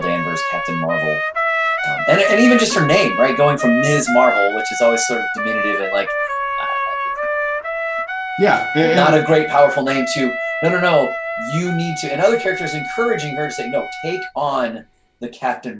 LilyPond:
\new Staff \with { instrumentName = "trumpet" } { \time 4/4 \tempo 4 = 134 cis''2 dis''4 e''4 | fis''8 e''8 dis''4 cis''2 | dis''4 f''4 fis''2 | d''4 e''8 d''8 cis''2 |
d''4 e''4 fis''2~ | fis''2 e''2~ | e''2 fis''2~ | fis''1 | }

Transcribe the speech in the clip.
danvers captain marvel um, and, and even just her name right? Going from ms. Marvel which is always sort of diminutive and like uh, Yeah. not a great powerful name to no no no. You need to and other characters encouraging her to say no take on the captain